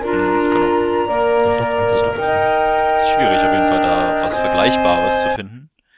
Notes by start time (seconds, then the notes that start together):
0.00 D4 F4 A#4 A#5
1.07 A#3 A#4 D5
2.17 D#4 D#5 G5
3.23 D4
4.30 C4 C5 G#5